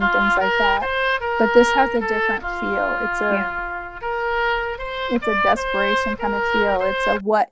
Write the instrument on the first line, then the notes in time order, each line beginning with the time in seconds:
oboe
0.00 F4
0.40 A#4
0.81 C5
1.20 A#4
2.00 A4
2.41 F4
4.01 A#4
4.78 C5
5.21 D5
5.56 C5
6.18 A#4
6.79 C5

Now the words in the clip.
and things like that. But this has a different feel. It's a yeah. it's a desperation kind of feel. It's a what